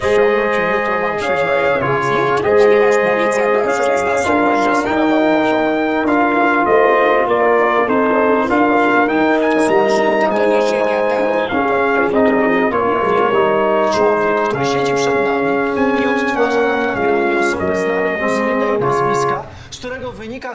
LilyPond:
<<
  \new Staff \with { instrumentName = "trumpet" } { \time 4/4 \tempo 4 = 99 dis''2 f''4 cis''4 | dis''2 f''2 | g''2 f''4 dis''4 | d''4 c''4 f''4 g''8 gis''8 |
ais''4 gis''2 f''4 | dis''4 cis''2 c''4 | f''2 gis''4 fis''4 | f''4 dis''2 cis''4 | }
  \new Staff \with { instrumentName = "horn" } { \time 4/4 c''2 cis''4 gis'4 | c''2 cis''4 ais'4~ | ais'2. c''4 | ais'4 a'4 ais'2~ |
ais'4 c''2 gis'4~ | gis'4 ais'2 gis'4~ | gis'2. ais'4 | f'4 ais'4 gis'2 | }
  \new Staff \with { instrumentName = "trombone" } { \time 4/4 gis'2. f'4 | gis'2. f'4 | dis'2 f'2~ | f'4 dis'4 f'4 dis'4~ |
dis'2. cis'4 | dis'4 f'4 dis'2 | cis'1~ | cis'2 c'4 f'4 | }
  \new Staff \with { instrumentName = "tuba" } { \time 4/4 gis2 cis'4 cis4 | gis2 cis'4 d'4 | dis'2 d'4 a4 | ais4 c'4 d'4 dis'4 |
g4 gis2 cis'4 | c'4 ais8 gis8 g4 gis4 | cis4 cis'4 c'4 ais4 | gis4 fis4 gis4 cis4 | }
>>